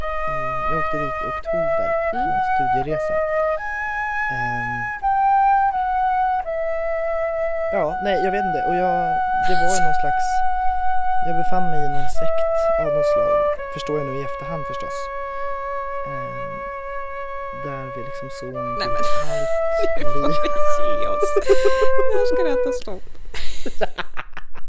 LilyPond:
\new Staff \with { instrumentName = "flute" } { \time 4/4 \tempo 4 = 84 dis''2 e''4 fis''4 | dis''4 gis''2 g''4 | fis''4 e''2 fis''4~ | fis''1~ |
fis''4 e''4 d''4 cis''4~ | cis''1~ | cis''2 d''4 e''4 | d''2 c''4 b'4 | }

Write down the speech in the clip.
I, jag åkte dit i oktober Mm. på en studieresa. Ehm, ja, nej jag vet inte. Och jag, det var ju någon slags... Jag befann mig i någon sekt av något slag. Förstår jag nu i efterhand förstås. Ehm, där vi liksom såg Nej, men- allt Nu får vi ge oss. När ska det här ta stopp?